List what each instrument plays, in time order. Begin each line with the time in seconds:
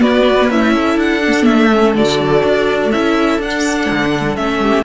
0.00 cello B3, viola F#4, violin B4 D5
0.49 cello C#4, viola E4, violin E5
0.73 violin A4
0.95 cello D4, violin F#5
1.21 viola D4
1.44 cello A3, violin E5
1.72 viola C#4
1.94 cello D3, viola F#4, violin D5
2.43 cello D4
2.91 cello C#4, viola E4, violin E5
3.38 cello D4, viola D4, violin F#5
3.90 cello D3
4.36 cello A3, viola C#4, violin E5
4.60 violin G4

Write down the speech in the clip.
note of your personal revelation of what to start doing it and what